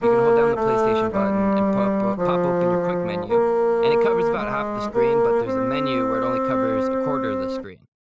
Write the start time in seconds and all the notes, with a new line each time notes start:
0.01 A#3
0.55 A3
1.12 G3
2.16 F3
3.28 A#3
4.36 G#3
4.93 A#3
5.44 C4